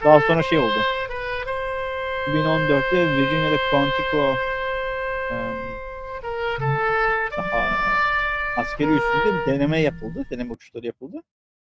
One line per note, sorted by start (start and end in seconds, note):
0.00 0.37 A4
0.38 1.09 C5
1.09 1.45 B4
1.45 6.21 C5
6.22 6.59 A#4
6.60 7.30 A4
7.30 8.77 D5
8.81 9.54 A#4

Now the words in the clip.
Daha sonra şey oldu. 2014'te Virginia'da Quantico em, daha askeri üssünde bir deneme yapıldı. Deneme uçuşları yapıldı.